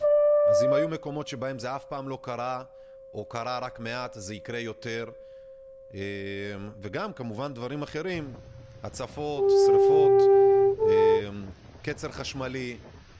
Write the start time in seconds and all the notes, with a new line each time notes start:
0.00 D5
0.93 C5
9.35 G4
10.78 A4